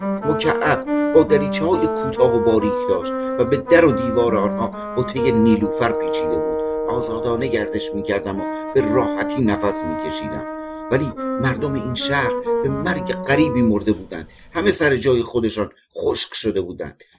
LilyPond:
\new Staff \with { instrumentName = "bassoon" } { \time 4/4 \tempo 4 = 140 g8 a8 ais8 c'8 d'4 g4 | a4 ais4 b4 c'4~ | c'8 b8 c'4 g4 gis4 | ais4 dis2.~ |
dis2.~ dis8 dis'8~ | dis'8 d'4. dis'2~ | dis'2 c'4 gis4 | cis'8 b8 ais8 gis8 fis4 b4 | }